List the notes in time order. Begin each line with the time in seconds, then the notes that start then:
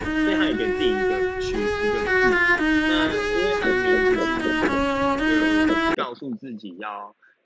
0.04 D#4
0.51 F#4
1.54 G#4
2.06 F#4
2.32 F4
2.58 D#4
3.10 G#4
3.62 F#4
4.14 E4
4.40 D#4
4.66 C#4
5.18 D#4
5.68 E4